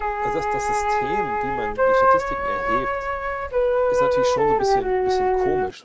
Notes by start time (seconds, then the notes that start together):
0.00 G#4
1.77 C5
2.18 C#5
3.51 B4
4.37 A4
4.58 G4
4.81 F#4